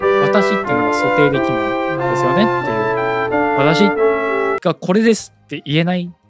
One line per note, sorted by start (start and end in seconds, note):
0.00 0.66 G3
0.00 0.63 G4
0.00 0.64 B4
0.00 0.33 D5
0.33 0.66 E5
0.63 1.31 D4
0.63 1.29 F4
0.63 0.98 A4
0.63 1.33 F5
0.98 1.31 B4
1.32 1.98 E4
1.32 1.98 G4
1.32 2.64 C5
1.32 1.99 G5
1.98 2.60 F4
1.98 2.64 F4
1.98 2.96 A5
2.60 3.26 C#4
2.60 3.30 E4
2.60 4.27 A4
2.96 3.29 G5
3.30 3.95 D4
3.30 3.96 D4
3.30 3.96 F5
3.95 4.58 A3
3.95 4.58 C#4
3.95 4.58 E5
4.27 4.58 G4